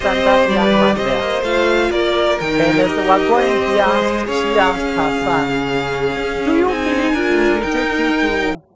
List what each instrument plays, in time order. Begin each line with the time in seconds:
0.00 cello C4, viola G4, violin C5 D#5
0.47 cello G3, violin D5
0.58 violin B4
0.95 cello C4, violin C5 D#5
1.19 cello A#3
1.42 cello A3, viola F4, violin F5
1.90 cello A#3, violin A#4 D5
2.39 cello D#3, viola D#4, violin G5
2.83 cello D#4, viola G4, violin D#5
3.34 cello C4, violin C5
3.81 cello G#3, viola G#4
4.26 cello C#4, violin C#5 F5
4.75 viola C#4, violin G#4
5.21 cello C#3
6.16 cello C#4
6.67 cello C4, viola D#4, violin G#5
7.12 cello D4, viola F4, violin A#4
7.59 viola D#4, cello D#4, violin G5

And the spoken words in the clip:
than that young man there. And as they were going, he asked, she asked her son, Do you believe we will take you to